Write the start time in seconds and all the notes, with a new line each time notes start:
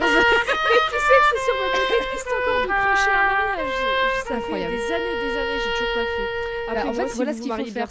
0.00 A#4
0.46 D#5
0.92 D5
1.34 C5
2.25 B4
2.67 G4
3.57 C5
4.25 A#4